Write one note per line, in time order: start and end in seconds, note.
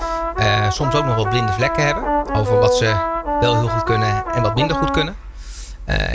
0.00 0.36 E4
0.36 0.76 F#4
0.81 1.22 E4
1.24 1.60 F#4
1.60 2.01 E4
2.04 2.25 D4
2.27 2.43 C#4
2.43 2.84 B3
2.85 3.25 E4
3.25 3.65 D4
3.66 3.86 E4
3.86 4.25 F#4
4.25 4.56 E4
4.58 4.68 D4
4.68 5.09 C#4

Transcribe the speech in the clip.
Uh, soms ook nog wat blinde vlekken hebben over wat ze wel heel goed kunnen en wat minder goed kunnen. Uh,